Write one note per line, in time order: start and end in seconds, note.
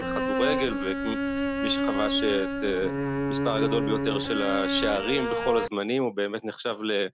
0.00 0.68 C4
0.68 2.82 C#4
2.82 4.24 C#3
4.24 4.96 C#4
4.96 5.68 A#3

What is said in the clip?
בכדורגל, וכמי שחבש את אה, מספר הגדול ביותר של השערים בכל הזמנים, הוא באמת נחשב